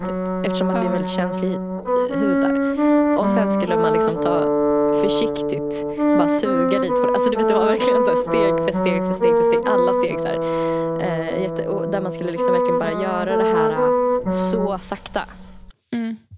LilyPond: \new Staff \with { instrumentName = "bassoon" } { \time 4/4 \tempo 4 = 131 fis1 | b8 cis'4. d'4 g4 | a4 d2.~ | d4 d'4 c'4 b4 |
a4 b4 e4 fis4 | ais4 b4 e2~ | e2. b4 | gis4 a4 b4 fis4 | }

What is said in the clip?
Typ? Eftersom att det är Ja. väldigt känslig hud där. Och Mm. sen skulle man liksom ta försiktigt bara suga lite på det. Alltså du vet det var verkligen så steg för steg för steg för steg. Alla steg så här. Eh, jätte, och där man skulle liksom verkligen bara göra det här eh, så sakta. Mm.